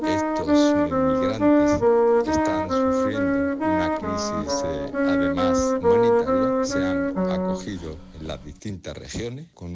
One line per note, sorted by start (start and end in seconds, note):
0.00 0.44 D#4
0.45 0.89 D4
0.89 1.33 C4
1.38 1.80 D4
1.80 2.24 A#3
2.24 2.67 D#4
2.67 3.11 C4
3.11 3.56 C#4
3.59 4.01 D#4
4.01 4.44 G#3
4.44 4.88 C#3
4.92 5.35 C#4
5.35 5.80 C4
5.82 6.24 A#3
6.24 6.68 C4
6.68 7.12 C#4
7.15 7.59 F#3